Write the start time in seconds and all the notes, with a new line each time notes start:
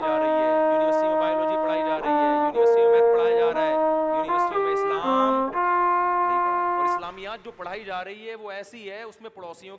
0.00 D#4
2.04 D4
2.53 A#3
3.52 D#4
4.27 F4
4.51 G4
5.02 C4
5.53 F4